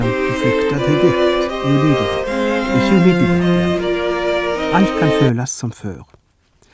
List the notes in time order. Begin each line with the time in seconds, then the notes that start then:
0.00 C4 D#4 G4 C5
0.40 A4
0.76 F4 B4 D5
1.48 G4 C5 D#5
1.90 A#3
2.26 G#3 C4 F5
2.67 G3
3.01 F3 F4
3.40 D#5
3.78 A#3 A#4 D5
4.54 C4 D#4 D#5
4.93 A4